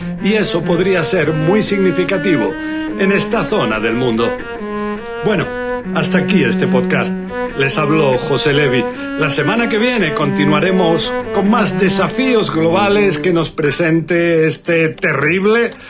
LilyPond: \new Staff \with { instrumentName = "cello" } { \time 4/4 \tempo 4 = 144 f8 g8 a8 f16 a16 ais4 c'4 | cis'4 d'4 dis'4 gis4 | cis'8 b8 ais4 b8 ais8 gis4 | ais4 b4 fis2~ |
fis4. b8 ais8 gis4 ais8~ | ais8 b4 cis'4 d'8 cis'8 b8 | a8 g4 a4 b8 a8 g8 | fis8 g8 a4 a,4 d4 | }